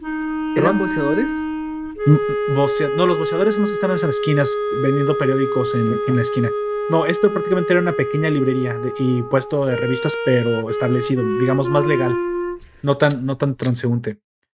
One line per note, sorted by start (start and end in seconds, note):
0.00 1.94 D#4
1.94 9.67 G#4
9.67 10.64 A#4
10.65 11.13 G#4
11.13 11.61 F#4
11.61 12.58 F4